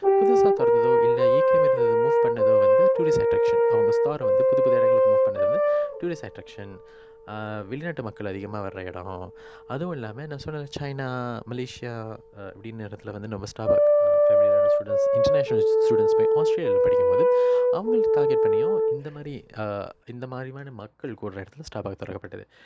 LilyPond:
\new Staff \with { instrumentName = "horn" } { \time 4/4 \tempo 4 = 101 g'4 ais'4 c''4 ais'4 | c''4 ais'2 c''4~ | c''4 d''4 a'2~ | a'1~ |
a'1~ | a'2. d''4~ | d''4 cis''4 a'2 | b'2 a'2 | }